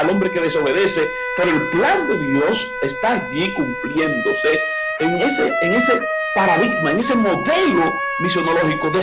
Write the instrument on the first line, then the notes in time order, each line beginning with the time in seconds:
trumpet
0.02 B4
3.98 D#5
4.99 F#5
5.49 E5
6.00 D#5
7.02 C#5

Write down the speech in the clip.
al hombre que desobedece, pero el plan de Dios está allí cumpliéndose en ese, en ese paradigma, en ese modelo misionológico de